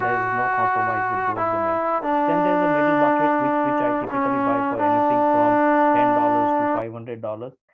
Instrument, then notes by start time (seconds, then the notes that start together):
trombone
0.00 F#4
1.36 E4
2.02 D4
4.10 C#4
4.77 D4